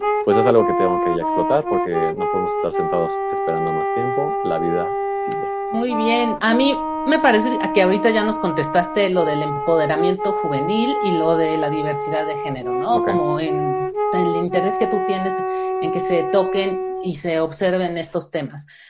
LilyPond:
\new Staff \with { instrumentName = "saxophone" } { \time 4/4 \tempo 4 = 112 gis'8 g'8 f'4~ f'16 dis'8. f'8 g'8 | gis'4 g'2.~ | g'2. d'4 | dis'1~ |
dis'4 gis'4. g'8 gis'4~ | gis'2.~ gis'8 fis'8 | f'4 fis'4 gis'4 fis'4~ | fis'1 | }